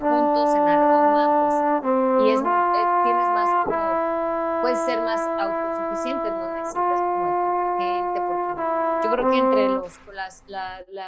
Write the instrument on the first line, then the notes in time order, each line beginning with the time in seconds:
trombone
0.00 D4
1.82 C4
2.44 F4
3.68 E4
6.74 F4
8.57 E4
9.21 C4